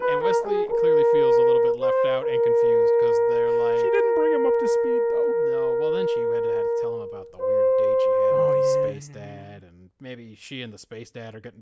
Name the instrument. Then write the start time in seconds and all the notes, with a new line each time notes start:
horn
0.00 B4
0.21 A#4
0.45 G#4
0.69 A#4
1.79 C5
2.22 A#4
7.38 C5